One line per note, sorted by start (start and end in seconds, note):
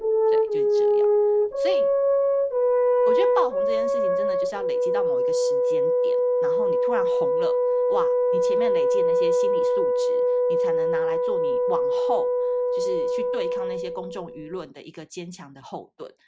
0.00 0.47 A4
0.47 1.49 G#4
1.51 2.51 C#5
2.51 3.50 B4
3.50 4.52 C#5
4.54 14.69 B4